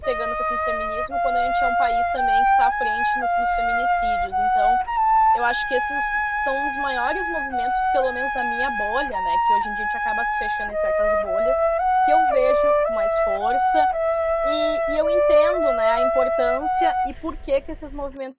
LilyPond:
\new Staff \with { instrumentName = "flute" } { \time 4/4 \tempo 4 = 112 dis''2 f''2 | g''4 gis''4 f''2 | fis''4 ais''16 a''8. gis''2~ | gis''2 fis''4 gis''4~ |
gis''4 ais''4 gis''2 | dis''4 e''4 fis''4 d''4 | e''4 fis''4 e''2 | d''4 e''2 fis''4 | }